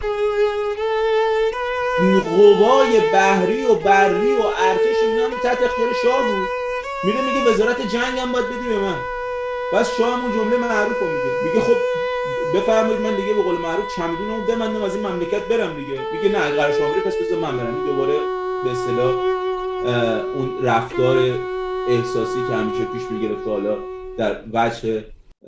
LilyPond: \new Staff \with { instrumentName = "violin" } { \time 4/4 \tempo 4 = 79 gis'4 a'4 b'4 a'4~ | a'4 gis'4 a'4 b'4~ | b'4 cis''4 b'2~ | b'1~ |
b'1~ | b'4 a'2 fis'4~ | fis'2.~ fis'8 f'8 | fis'1 | }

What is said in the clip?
قوای بحری و بری و ارتش و اینا هم تحت اختیار شاه بود. میره میگه وزارت جنگ هم باید بدی به من. بس شاه اون جمله معروف رو میگه. میگه خب بفرمایید من دیگه به قول معروف چمدون اون بمندم از این مملکت برم دیگه. میگه نه قرار شما پس بذار من برم. دوباره به اصطلاح اون رفتار احساسی که همیشه پیش می‌گرفت که حالا در وجه